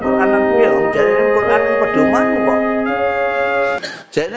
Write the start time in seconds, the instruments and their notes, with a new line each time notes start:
0.00 tuba C4, trombone D#4, horn G4, trumpet D#5
0.49 tuba A#3
0.92 tuba G#3, trombone G#4, horn C5
1.43 tuba A#3, horn C#5
1.89 tuba C4, horn D#5
2.85 tuba C#4, horn C#5, trumpet F5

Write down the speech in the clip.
Quranan piye wong jarene Quran niku pedomanmu kok. Jarene